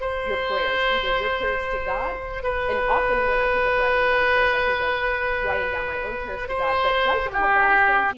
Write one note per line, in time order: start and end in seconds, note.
0.00 2.43 C5
2.43 6.48 B4
6.48 7.29 C5
7.33 8.13 G4